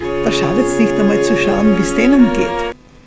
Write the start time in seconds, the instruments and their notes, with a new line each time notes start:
0.00 cello C#3, viola F4, violin G#4 C#5
1.64 cello C#4
2.18 cello A#3, violin A#4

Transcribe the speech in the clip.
Da schadet es nicht einmal zu schauen, wie es denen geht.